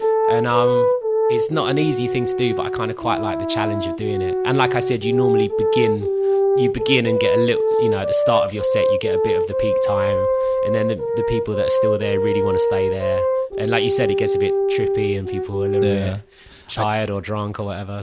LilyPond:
\new Staff \with { instrumentName = "horn" } { \time 4/4 \tempo 4 = 120 a'4 b'4 a'4 fis'4~ | fis'2 e'2 | fis'2 g'4 a'4 | g'4. a'8 b'4 a'4 |
d''4 c''4 a'4 c''4~ | c''2 ais'4 c''4 | ais'2 c''4 g'4~ | g'2~ g'8 fis'8 g'4 | }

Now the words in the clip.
and um, it's not an easy thing to do, but I kind of quite like the challenge of doing it. And like I said, you normally begin. You begin and get a little, you know, at the start of your set, you get a bit of the peak time, and then the, the people that are still there really want to stay there. And like you said, it gets a bit trippy, and people are a little Yeah. bit tired or drunk or whatever.